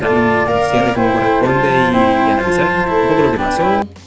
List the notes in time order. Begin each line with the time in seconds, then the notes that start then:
0.00 A3 F4 D5 A5
0.46 A#3 A#4 F5
0.73 C4
0.95 A#3 E4 C5 G5
1.21 A3
1.44 G3 F4 A5
1.66 F3
1.91 C4 E4 G5
2.39 F3 F4 A5
2.87 A3 E4
3.36 B3 D4 B4 G5
3.60 C#4 E4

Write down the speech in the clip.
darle un, cierre como corresponde y, analizar un poco lo que pasó.